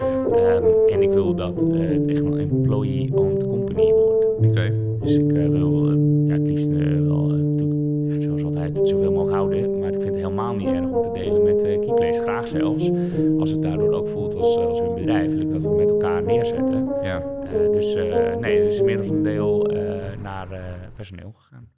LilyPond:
\new Staff \with { instrumentName = "tuba" } { \time 4/4 \tempo 4 = 96 c'8 ais8 a8 g8 f8 e8 d4 | c4 g4 a4 a,4 | d1~ | d2 g2~ |
g4 c'8 ais8 gis4 ais4 | dis8 f8 dis4 gis4 ais4 | dis4 gis4 ais8 c'8 cis'4 | gis4 ais8 gis8 g8 dis8 gis4 | }